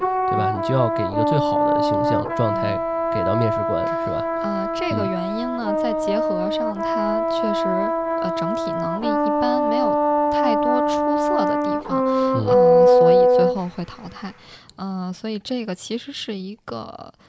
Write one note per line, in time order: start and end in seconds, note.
0.00 0.55 F#4
0.55 1.11 E4
1.11 2.24 D4
2.26 5.62 E4
5.62 6.75 D#4
6.75 9.00 E4
9.00 11.83 D4
11.88 12.42 C4
12.42 13.55 B3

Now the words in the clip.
对吧？你就要给一个最好的形象状态给到面试官，是吧？呃，这个嗯原因呢，再结合上他确实呃整体能力一般，没有太多出色的地方，嗯呃，所以最后会淘汰。呃，所以这个其实是一个